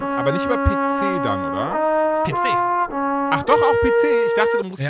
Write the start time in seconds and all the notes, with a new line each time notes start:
0.00 C#4
1.72 D#4
2.31 F4
2.91 C#4
3.47 A#4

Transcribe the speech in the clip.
aber nicht über PC dann, oder? PC. Ach doch, auch PC. Ich dachte, du musst Ja.